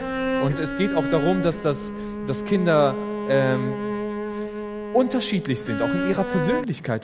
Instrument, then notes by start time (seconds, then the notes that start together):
cello
0.00 C4
0.52 C#4
1.51 G#3
5.66 C#4
6.15 B3